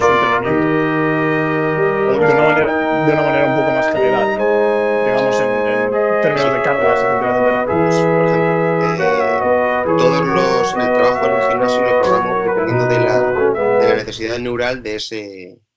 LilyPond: <<
  \new Staff \with { instrumentName = "trumpet" } { \time 4/4 \tempo 4 = 137 d''4 dis''2.~ | dis''4 f''4 g''2~ | g''4 ais''4 gis''2~ | gis''4. dis''4 e''4.~ |
e''8 dis''4 e''2~ e''8~ | e''8 fis''8 e''8 dis''4 cis''4.~ | cis''8 dis''4 e''4 dis''4 cis''8~ | cis''8 b'2~ b'8 e''4 | }
  \new Staff \with { instrumentName = "horn" } { \time 4/4 ais'1~ | ais'1~ | ais'2 c''2~ | c''2~ c''8 cis''4.~ |
cis''8 b'2.~ b'8~ | b'8 cis''4 b'2 ais'8~ | ais'8 b'4 cis''4 b'4. | ais'4 fis'2 b'8 a'8 | }
  \new Staff \with { instrumentName = "trombone" } { \time 4/4 f'4 g'2.~ | g'4 d'4 dis'2~ | dis'1~ | dis'4. gis'2 fis'8~ |
fis'4. gis'2~ gis'8~ | gis'8 fis'2 gis'4 fis'8~ | fis'1~ | fis'8. e'16 dis'4. cis'8 b4 | }
  \new Staff \with { instrumentName = "tuba" } { \time 4/4 ais4 dis2. | g4 ais4 dis'2~ | dis'4 g4 gis2~ | gis2~ gis8 cis'4 ais8~ |
ais8 b4 e2~ e8~ | e8 ais4 b4 e4 fis8~ | fis8 b4 ais4 b4 fis8~ | fis4 b,4 b8 a8 gis4 | }
>>